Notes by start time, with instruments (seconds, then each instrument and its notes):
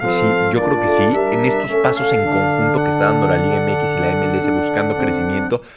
0.00 tuba F3, trombone C4, horn A4, trumpet F5
0.56 tuba A#3, trombone D4, horn F4, trumpet D5
0.85 tuba A3
1.11 tuba G3, horn A#4, trumpet E5
1.67 tuba A3, trombone C#4, horn A4
1.95 trumpet F5
2.22 tuba D3, trombone D4
2.76 trumpet F#5
4.41 tuba D4
4.97 tuba C4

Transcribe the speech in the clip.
Sí, yo creo que sí. En estos pasos en conjunto que está dando la Liga MX y la MLS buscando crecimiento,